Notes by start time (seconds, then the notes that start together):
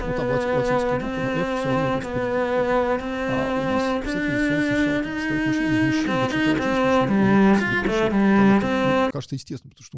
0.00 B3
1.00 C4
2.02 B3
2.99 C4
4.04 D4
5.03 D#4
6.06 C4
6.31 D#4
6.58 C4
7.08 G3
7.59 F4
7.86 A3
8.10 G3
8.61 C4